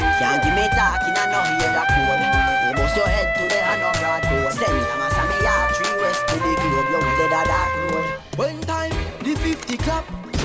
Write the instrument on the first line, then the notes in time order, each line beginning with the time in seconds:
trumpet
0.00 G5
0.93 F#5
1.82 G5
2.73 E5
4.56 D5
6.40 C5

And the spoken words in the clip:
Can't give me talking and no hear the code. They bust your head to the hand of broad road. Send them a me yard three west to the globe. You with the dark road. One time the 50 clap.